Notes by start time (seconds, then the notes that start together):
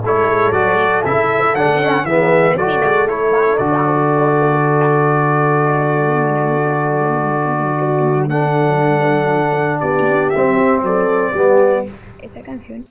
0.00 A3 E4 A4 C#5
0.28 G#3
0.52 F#3 F#4 D5
1.05 C#3 E4 E5
1.54 D3 D4 F#5
1.82 C#4
2.04 E3 B3 G#4 E5
2.55 F#3 F#4 A4 D5
2.83 G#3
3.06 A3 E4 C#5
3.57 D3 F#4 D5
7.77 F#4
8.29 D4 A4 F#5
9.80 B3 G4 D5
10.29 C4 E5
10.82 F#3 A4 D5
11.31 G3 B3 G4